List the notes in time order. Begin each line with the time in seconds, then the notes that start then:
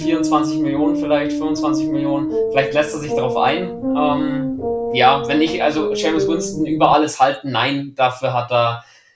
0.00 D#4
0.76 D4
1.53 D#4
2.29 A3
3.07 A#3
3.81 C4
4.60 A#3
5.76 G#3
6.15 G3
6.52 D#3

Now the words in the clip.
24 Millionen, vielleicht 25 Millionen. Vielleicht lässt er sich darauf ein. Ähm, ja, wenn ich, also James Winston über alles halten, nein, dafür hat er